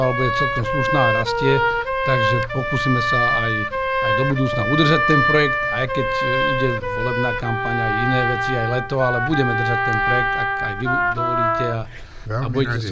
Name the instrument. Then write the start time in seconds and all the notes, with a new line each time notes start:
oboe
0.00 C#5
0.63 C5
1.25 A#4
1.84 C5
2.49 D5
3.71 C5
4.34 D5
5.87 C5
6.81 B4
7.41 G4
8.98 F#4
9.31 G4
10.84 F4
11.15 E4